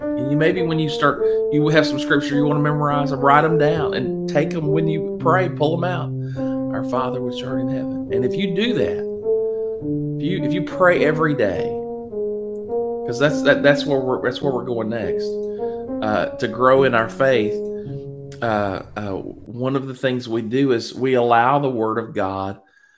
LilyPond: \new Staff \with { instrumentName = "tuba" } { \time 4/4 \tempo 4 = 104 d'4 ais4 a4 d'4 | b4 c'8 b8 a8 g8 f4 | g4 c2 c'4 | b4 c'4 g4 gis4 |
a4 d4 d'8 cis'8 b4 | ais4 gis4 ais4 c'4 | cis'4 fis4 gis4 ais8 c'8 | cis'4 fis4 gis4 cis4 | }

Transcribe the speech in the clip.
And you maybe when you start, you have some scripture you want to memorize them, write them down and take them when you pray, pull them out our Father which art in heaven. And if you do that, if you if you pray every day, because that's that that's where we're that's where we're going next. Uh, to grow in our faith, uh, uh, one of the things we do is we allow the Word of God.